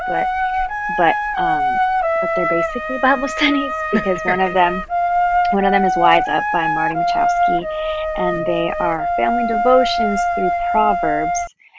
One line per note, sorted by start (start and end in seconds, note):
0.00 0.67 F#5
0.68 1.34 G#5
1.34 2.02 F#5
2.02 2.67 E5
2.67 4.86 D#5
4.88 5.56 F5
5.58 6.25 F#5
6.25 6.92 G#5
6.93 7.60 F5
7.61 8.95 D#5
8.97 11.47 F5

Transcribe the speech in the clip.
But but um, but they're basically Bible studies because one of them one of them is Wise Up by Marty Machowski, and they are family devotions through Proverbs.